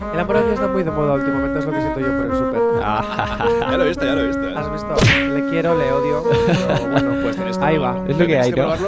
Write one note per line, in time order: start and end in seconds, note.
0.00 0.28 G#3
0.28 0.55 A#3
0.55 0.83 C4
0.86 1.12 G#3
1.12 1.69 C#4
1.70 1.98 D#4
1.99 2.27 C#4
2.27 2.54 C4
2.54 2.82 A#3
2.83 3.40 G#3
3.41 3.64 A#3
3.64 3.92 C4
3.95 4.52 C#4
4.53 5.07 G#3
5.07 5.63 C#4
5.66 6.22 B3
6.22 6.50 A#3
6.52 6.80 F#3
6.80 7.36 C#4
7.36 8.49 F#3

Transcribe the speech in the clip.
El amor odio está muy de moda últimamente, es lo que siento yo por el Super. Ah, ya lo he visto, ya lo he visto. ¿eh? ¿Has visto? Le quiero, le odio, pero bueno. Pues tenéis que Ahí probarlo. va. Es lo que hay, tenéis ¿no?